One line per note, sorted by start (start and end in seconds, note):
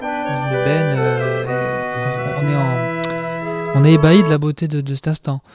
0.00 0.48 B3
0.00 0.49 D4
0.00 0.24 B4
0.00 0.95 G5
0.24 0.36 C#5
0.37 0.98 D5
0.49 0.97 G3
0.49 0.95 B4
0.95 1.46 A3
0.95 1.19 A4
0.95 1.47 C5
0.95 1.19 F#5
1.19 1.44 G4
1.19 1.43 E5
1.45 1.94 B3
1.45 2.42 F#4
1.45 3.41 B4
1.45 2.17 D#5
1.94 2.40 B2
2.17 3.86 E5
2.40 3.85 E3
2.40 4.35 E4
3.41 3.90 G#4
3.87 4.35 A3
3.87 4.35 A4
3.87 4.35 C#5